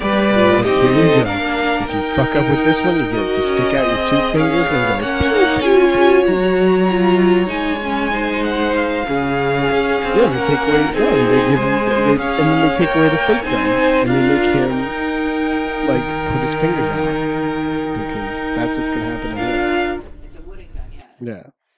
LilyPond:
<<
  \new Staff \with { instrumentName = "violin" } { \time 4/4 \tempo 4 = 96 d''4 dis''4 f''4 g''4~ | g''4 dis''2 f''4 | fis''4 gis''4 ais''2 | gis''4. fis''8 f''2~ |
f''8 fis''4 gis''2 f''8~ | f''8 g''4 gis''4 f''4 g''8~ | g''1~ | g''2. f''4 | }
  \new Staff \with { instrumentName = "violin" } { \time 4/4 b'4 g'8 a'8 ais'2~ | ais'2 dis''4 cis''4~ | cis''1~ | cis''4 c''4. gis'4.~ |
gis'8 ais'4 gis'4 c''4 cis''8~ | cis''4. c''4 ais'4.~ | ais'1~ | ais'1 | }
  \new Staff \with { instrumentName = "viola" } { \time 4/4 g'8 f'8 dis'4 d'4 dis'4~ | dis'4 fis'4 gis'2 | cis'8 dis'8 f'4 fis'4 f'4 | dis'8 cis'8 dis'4. cis'4.~ |
cis'4. dis'4 gis'4.~ | gis'8 ais'4 dis'4 f'4 dis'8~ | dis'1~ | dis'2. f'4 | }
  \new Staff \with { instrumentName = "cello" } { \time 4/4 g4 c'4 ais4 dis'4~ | dis'4. cis'8 c'4 cis'8 b8 | ais4 cis'4 fis2 | gis2~ gis8 cis4 cis'8 |
c'8 ais4 c'4 gis4 cis'8~ | cis'8 ais4 c'4 d'4 dis'8~ | dis'4. dis2~ dis8~ | dis4 dis'2 d'4 | }
>>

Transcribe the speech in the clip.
You know, like, here you go. If you fuck up with this one, you get to stick out your two fingers and go pew pew pew. It's like that. Uh, what's that movie? Um, Will Ferrell and uh, Yeah, they take away his Yeah, gun. They give him they and then they take away the fake gun and they make him yeah, like put his fingers out it's a because gun. that's what's going to happen to him. it's a wooden gun. Yeah, Yeah.